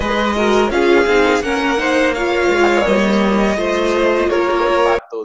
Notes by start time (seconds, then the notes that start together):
0.00 G#3 G#4 B4 D#5
0.36 F#4 A#4
0.70 C#4 F4 G#4 F5
1.06 C4 D#4
1.41 A#3 C#4 A#4 F#5
1.77 D#4 C5
2.14 F4 C#5 F5
2.49 G#3
2.84 G3 A#3 D#5
3.56 A3 F4 C5
4.27 A#3 A#4 C#5